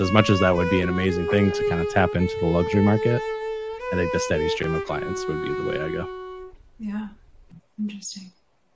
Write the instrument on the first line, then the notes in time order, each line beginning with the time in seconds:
violin
0.00 C#5
0.54 B4
0.81 F#4
1.07 G#4
2.17 A4
3.79 B4
4.32 A4
4.60 G4
4.88 F#4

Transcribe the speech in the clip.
As much as that would be an amazing thing to kind of tap into the luxury market, I think the steady stream of clients would be the way I go. Yeah. Interesting.